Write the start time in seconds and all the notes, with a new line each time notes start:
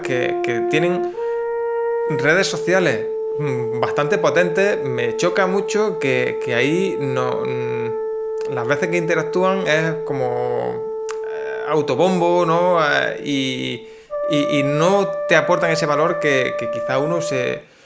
0.00 F4
1.13 A#4
2.35 A4
14.09 D5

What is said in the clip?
que, que tienen redes sociales mm, bastante potentes, me choca mucho que, ahí no, mm, las veces que interactúan es como autobombo, ¿no? Eh, y, no te aportan ese valor que, quizá uno se